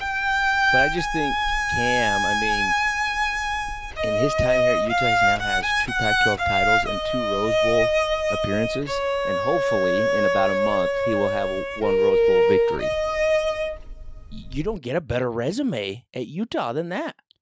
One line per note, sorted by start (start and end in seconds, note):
0.00 0.97 G5
0.97 3.92 G#5
3.96 4.89 D#5
4.89 5.38 F5
5.39 5.62 F#5
5.62 5.87 G#5
5.87 6.37 F#5
6.38 6.85 F5
6.85 8.82 D#5
8.86 11.81 C#5
11.81 12.78 A#4
12.78 13.77 D#5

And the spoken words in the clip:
But I just think Cam, I mean in his time here at Utah, he now has two Pac-12 titles and two Rose Bowl appearances, and hopefully in about a month he will have one Rose Bowl victory. You don't get a better resume at Utah than that.